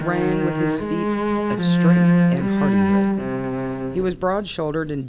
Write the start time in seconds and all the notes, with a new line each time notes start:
0.00 D#3
0.79 G#3
1.57 F3
2.41 G3
3.17 C3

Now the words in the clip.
rang with his feats of strength and hardihood. He was broad shouldered and